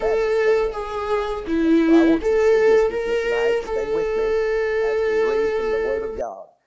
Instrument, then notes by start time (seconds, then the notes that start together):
viola
0.00 A4
0.72 G#4
1.47 E4
2.21 A4
2.90 A#4
3.66 A4